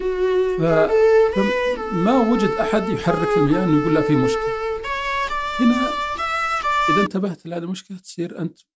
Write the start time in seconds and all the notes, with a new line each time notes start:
0.00 F#4
0.67 G#4
0.88 A4
1.32 B4
1.76 A4
3.06 G#4
3.51 A4
4.84 C#5
5.29 D5
6.17 E5
6.62 D5